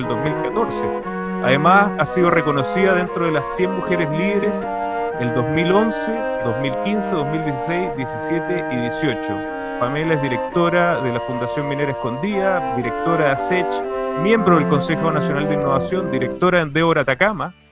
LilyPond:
<<
  \new Staff \with { instrumentName = "flute" } { \time 4/4 \tempo 4 = 117 b'2 cis''2 | dis''4 f''4 cis''4 dis''4~ | dis''4 f''4 g''2~ | g''4 f''2~ f''8 g''8~ |
g''2.~ g''8 a''8~ | a''8 ais''2.~ ais''8 | g''4 f''2 e''4 | f''8 e''16 f''16 e''4 d''4 c''4 | }
  \new Staff \with { instrumentName = "horn" } { \time 4/4 gis'8 fis'8 f'4 ais'2 | b'2 ais'4. gis'8 | ais'1 | c''4. ais'2~ ais'8~ |
ais'2.~ ais'8 c''8~ | c''8 d''2.~ d''8 | c''8 ais'8 a'4 g'2 | a'4 g'4. f'8 e'4 | }
  \new Staff \with { instrumentName = "trombone" } { \time 4/4 dis'4 cis'8 b8 fis'2~ | fis'4 gis'4 f'4 dis'4~ | dis'4 d'4 dis'2~ | dis'2~ dis'8 d'4 dis'8~ |
dis'1~ | dis'8 f'2.~ f'8 | e'4 f'4 d'4 c'4~ | c'2 b4 g4 | }
  \new Staff \with { instrumentName = "cello" } { \time 4/4 dis4 gis4 fis2 | b4 gis4 ais4 c'4 | g4 ais4 dis4 dis'8 d'8 | c'8 ais8 gis8 g8 gis8 ais4 dis8~ |
dis4. dis'4 cis'4 c'8~ | c'8 ais2.~ ais8 | c'4 d'4 b4 c'4 | f4 g8 f8 g8 f,8 c4 | }
>>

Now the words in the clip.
el 2014. Además, ha sido reconocida dentro de las 100 mujeres líderes el 2011, 2015, 2016, 17 y 18. Pamela es directora de la Fundación Minera Escondida, directora de ASECH, miembro del Consejo Nacional de Innovación, directora en Endeavor Atacama,